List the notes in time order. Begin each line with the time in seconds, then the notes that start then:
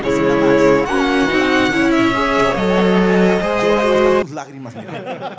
0.00 C#3 G#3 E4 C#5
0.85 A#3 C#4 F#4 F#5
1.28 C4 D#4
1.70 C#4 E4 C#5
1.90 E5
2.14 G#4
2.55 F#3 A4 D#5
3.41 G#3 G#4 C5
3.83 F#4